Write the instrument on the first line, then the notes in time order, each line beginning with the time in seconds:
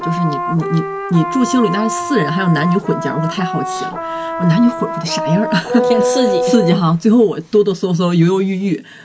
trombone
0.00 F4
0.60 G4
1.14 F4
2.83 E4
3.36 F#4
3.94 E4
5.07 D#4
5.68 B3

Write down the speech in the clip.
就是你你你你住青旅，那是四人还有男女混间，我可太好奇了。我男女混住的啥样啊？挺刺激，刺激哈！最后我哆哆嗦嗦、犹犹豫豫，